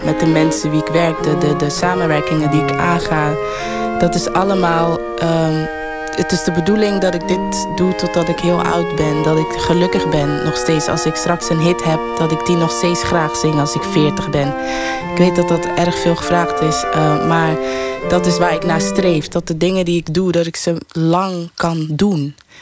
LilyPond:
<<
  \new Staff \with { instrumentName = "flute" } { \time 4/4 \tempo 4 = 100 gis'8 ais'8 c''4 cis''4 dis''4 | f''4 dis''4 f''4 d''4~ | d''4 g''2. | ais''4 gis''2 ais''4~ |
ais''4 gis''2 ais''4~ | ais''1 | g''4 a''2 f''4~ | f''4 e''4 d''2 | }
  \new Staff \with { instrumentName = "viola" } { \time 4/4 dis'4 gis'2 ais'8 c''8 | cis''4 c''2 ais'4~ | ais'1~ | ais'4 c''4 cis''2 |
ais'4 dis''2 d''4~ | d''1 | c''2. d''4~ | d''4 c''2 b'4 | }
  \new Staff \with { instrumentName = "horn" } { \time 4/4 c'8 cis'8 dis'4 f'4 fis'4 | gis'2 f'2~ | f'4 dis'2.~ | dis'2 gis'4. fis'16 f'16 |
fis'2 f'8 dis'8 f'4~ | f'1 | e'4 f'4. g'8 a'4 | g'2 a'4 g'8 f'8 | }
  \new Staff \with { instrumentName = "double bass" } { \time 4/4 gis2 f4 dis4 | cis4 gis4 a4 ais4~ | ais4 dis'2. | g4 gis4 f4 ais4 |
dis'8 cis'8 b2 ais4~ | ais2. g4 | c'4 f4 f'8 e'8 d'8 c'8 | b4 c'4 f4 g4 | }
>>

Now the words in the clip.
Met de mensen wie ik werk. De, de, de samenwerkingen die ik aanga. Dat is allemaal. ehm, het is de bedoeling dat ik dit doe totdat ik heel oud ben. Dat ik gelukkig ben nog steeds. Als ik straks een hit heb, dat ik die nog steeds graag zing als ik 40 ben. Ik weet dat dat erg veel gevraagd is. eh, maar dat is waar ik naar streef. Dat de dingen die ik doe, dat ik ze lang kan doen.